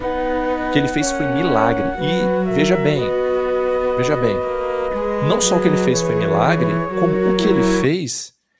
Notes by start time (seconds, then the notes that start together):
0.00 B3 D#4 B4 F#5
0.98 A#3 C#4 C#5
1.95 F#3 F#4 B4
2.45 A#4 E5
2.95 B3 B4 D#5
4.42 A#3
4.93 G#3 G#4
5.42 F#3
5.91 E3 C#5
6.89 F#3 F#4 A#4
7.38 E4